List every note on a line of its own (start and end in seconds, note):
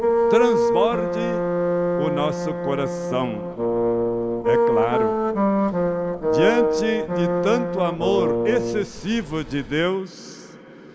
0.00 0.88 A#3
0.91 3.55 F3
3.55 4.43 A#2
4.43 4.87 A#3
4.89 5.33 A3
5.34 5.72 G3
5.72 6.16 F3
6.20 7.07 D#3
7.07 7.95 F3
7.97 8.86 A#2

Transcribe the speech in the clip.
transborde o nosso coração. É claro, diante de tanto amor excessivo de Deus,